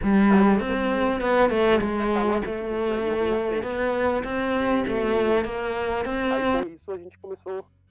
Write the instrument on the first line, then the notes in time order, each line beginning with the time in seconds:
cello
0.02 G3
0.60 C4
1.20 B3
1.50 A3
1.81 G#3
2.45 A3
3.62 B3
4.23 C4
4.87 A3
5.45 A#3
6.05 C4